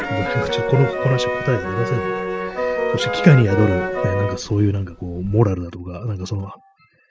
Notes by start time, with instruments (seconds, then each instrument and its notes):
0.00 bassoon C#4, cello A#4, horn C#5, trumpet F5
0.24 bassoon B3, cello G#4
0.46 bassoon A#3, cello F#4, trumpet F#5
0.72 trumpet F5
0.92 bassoon B3, trumpet D#5
1.15 horn B4
1.62 bassoon F#3, horn A#4, trumpet C#5
2.54 bassoon B3, horn B4, trumpet D#5
2.75 bassoon A#3
2.99 bassoon G#3, cello G#4, trumpet F5
3.44 bassoon A#3, cello F#4, horn C#5, trumpet F#5
3.67 bassoon F#3
3.93 bassoon B3, trumpet D#5
4.12 horn B4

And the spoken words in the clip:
本当に、ちょっとこの、この話は答えが出ませんね。そして機械に宿る、ね、なんかそういうなんかこう、モラルだとか、なんかその、